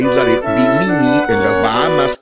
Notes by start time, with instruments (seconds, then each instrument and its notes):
0.00 bassoon B3, horn F#4, oboe B4, clarinet D5
0.40 bassoon C#4, horn E4, oboe A4, clarinet E5
0.85 bassoon D4, horn D4, clarinet F#5
1.05 oboe B4
1.26 bassoon A#3, horn C#4, oboe C#5
1.71 bassoon B3, horn F#4, oboe B4, clarinet D5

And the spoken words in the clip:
isla de Bimini en las Bahamas